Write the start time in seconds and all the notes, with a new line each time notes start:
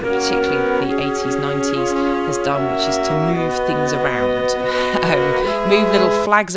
0.00 A#3 C#4 F#4 A#4
0.45 B3
0.84 C#4 G#4
1.70 F4
2.51 A#3 F#4 E5
3.34 B3 D#5
4.60 F#4 B4
5.01 A#3
5.43 G#3 G#4 E5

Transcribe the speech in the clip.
but particularly the 80s 90s has done which is to move things around. Um, move little flags